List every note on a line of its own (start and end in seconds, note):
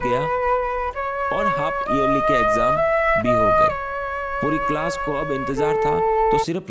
0.00 0.92 B4
0.94 1.86 C#5
1.86 2.76 D#5
2.76 3.22 E5
3.23 3.68 D#5
3.68 5.53 C#5
5.56 6.44 A4